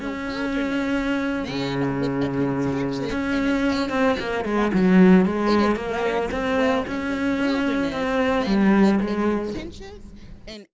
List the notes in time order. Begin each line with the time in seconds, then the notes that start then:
0.00 C#4
1.48 C#3
3.10 C#4
3.89 C4
4.19 A#3
4.44 G#3
4.73 F#3
5.25 G#3
5.76 A#3
6.31 C4
6.86 C#4
7.92 C4
8.45 G3
9.00 G#3